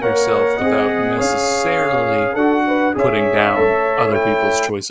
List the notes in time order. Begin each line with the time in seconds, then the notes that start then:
0.00 A#3 A#4 C#5 F#5
0.57 C4 G#4 D#5
1.17 C#4 C#5 F5
2.33 D4 F#4 A4 F#5
2.66 B4
2.93 C#4 G#4 C#5 E5
3.55 A3 A4
4.10 E4 G5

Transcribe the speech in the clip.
yourself without necessarily putting down other people's choice